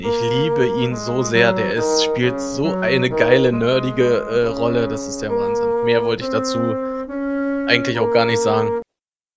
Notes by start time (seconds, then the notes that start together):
0.03 A#3
0.90 G#3
1.33 F#3
1.75 D#3
2.21 C#3
2.62 F#3
3.09 D#3
3.51 G#3
4.41 C#3
5.28 A#3
6.20 C4
7.07 C#4
7.94 A#3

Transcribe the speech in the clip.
Ich liebe ihn so sehr. Der ist, spielt so eine geile, nerdige äh, Rolle. Das ist der Wahnsinn. Mehr wollte ich dazu eigentlich auch gar nicht sagen.